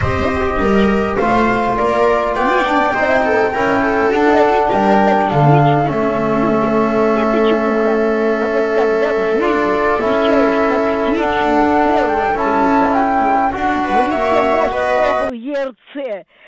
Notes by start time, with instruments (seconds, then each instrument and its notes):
0.00 double bass C4, trombone G4, viola C5, flute D#5
0.58 double bass G3, viola A#4
1.16 double bass A3, trombone F4, viola C5, flute F5
1.76 double bass A#3, viola A#4, flute D5
2.34 double bass B3, viola D5, flute G5
2.65 trombone D4
2.93 double bass C4, trombone D#4, viola C5
3.24 viola A4
3.52 double bass C#4, trombone E4, viola A#4
3.81 viola A4
4.11 double bass D4, trombone D4, flute F#5
4.69 double bass G3, viola A#4, flute G5
5.30 double bass D3, viola A4, flute F5
5.85 double bass A3, trombone C#4, flute E5
9.39 double bass D4, trombone F4, flute D5
9.99 double bass C#4, trombone E4, flute E5
11.16 trombone D4, double bass D4, flute F#5
12.07 flute G5
12.34 double bass C#4, trombone E4, flute A5
12.93 flute G5
13.52 double bass D4, trombone F#4, flute F#5
13.83 viola B4
14.10 double bass A#3, viola C#5, flute E5
14.71 double bass B3, viola B4, flute D#5